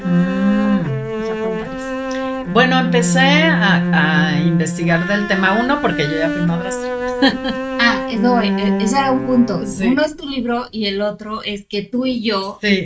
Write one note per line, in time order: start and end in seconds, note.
0.00 0.81 C4
0.86 1.65 A3
1.65 2.45 C4
2.45 4.87 F3
4.87 5.68 F4
5.72 6.48 D4
6.48 7.29 B3
7.33 8.13 C4
8.13 8.94 G3
8.94 9.75 C3